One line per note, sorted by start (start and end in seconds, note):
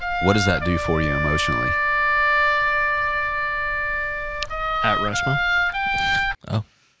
0.00 0.60 F5
0.60 4.47 D5
4.49 5.11 D#5
5.12 5.72 F5
5.72 6.34 G5